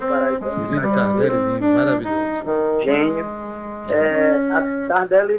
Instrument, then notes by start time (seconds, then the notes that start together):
bassoon
0.00 C4
0.40 G#3
0.82 G3
1.27 C4
1.60 D4
2.04 D#4
2.45 D#3
2.87 G#3
4.09 C#4